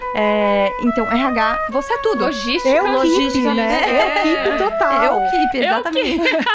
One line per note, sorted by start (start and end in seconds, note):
0.00 0.85 B4
0.85 1.27 E5
1.27 1.69 D#5
1.70 2.55 C#5
2.55 3.83 B4
3.83 4.68 D#5
4.69 5.10 E5
5.10 5.52 F#5